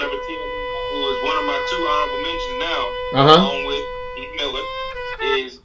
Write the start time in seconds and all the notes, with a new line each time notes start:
0.01 B4
4.54 C5
4.94 B4
5.18 A4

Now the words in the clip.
number 10, who is one of my two honorable mentions now, Uh huh. along with Heath Miller, is